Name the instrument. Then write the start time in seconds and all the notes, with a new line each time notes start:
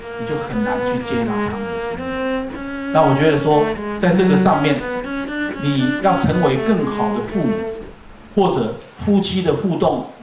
cello
0.00 A#3
0.52 B3
1.01 A#3
1.26 G#3
1.51 A#3
1.98 C4
2.55 C#4
3.51 A3
3.76 G#3
4.03 F#3
4.52 C#4
4.79 B3
5.04 C#4
5.28 D4
5.54 C#4
5.79 D4
6.03 C#4
6.30 B3
6.55 A3
6.77 G#3
7.30 A3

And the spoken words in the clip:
你就很难去接纳他们的生命。那我觉得说，在这个上面，你要成为更好的父母，或者夫妻的互动